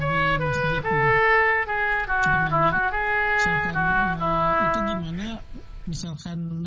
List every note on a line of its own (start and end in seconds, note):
0.00 0.39 C#5
0.39 0.81 B4
0.83 1.66 A4
1.66 2.07 G#4
2.07 2.49 F#4
2.50 2.71 E4
2.71 2.91 F#4
2.91 3.73 G#4
3.73 4.15 F#4
4.19 5.03 E4